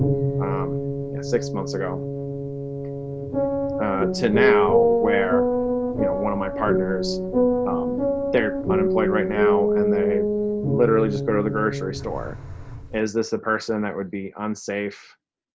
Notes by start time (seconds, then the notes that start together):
0.00 C#3
3.32 C#4
3.98 F#3
4.33 G#3
4.68 A#3
5.28 B3
5.97 C#4
6.67 F#3
7.33 B3
7.97 C#4
8.66 F#3
9.33 G#3
10.63 C#3